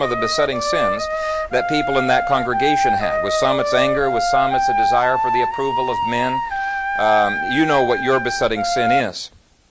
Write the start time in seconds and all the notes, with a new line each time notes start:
0.00 D#5
0.51 D5
0.97 D#5
1.50 F5
2.50 G5
3.00 D#5
3.49 D5
4.00 F5
4.50 G5
5.00 A5
5.50 A#5
6.49 G5
8.55 F5